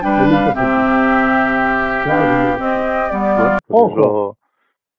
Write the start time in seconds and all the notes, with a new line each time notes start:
0.00 G3 D4 B4 G5
0.31 F5
0.52 C3 C4 G4 E5
2.06 B3 D4 F5
2.56 C4 D#5
3.10 G3 B3 D5
3.35 F4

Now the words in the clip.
en un TC Plus. Que alguien me lo explique. Bueno, pues Ojo.